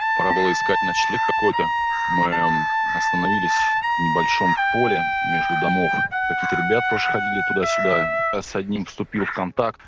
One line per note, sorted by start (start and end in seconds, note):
0.00 1.52 A5
1.53 2.29 A#5
2.31 3.82 A5
3.82 4.56 A#5
4.56 6.08 G5
6.10 7.62 F#5
7.62 8.38 E5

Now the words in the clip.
Пора было искать ночлег какой-то. Мы остановились небольшом поле между домов. Какие-то ребята тоже ходили туда-сюда. Я с одним вступил в контакт.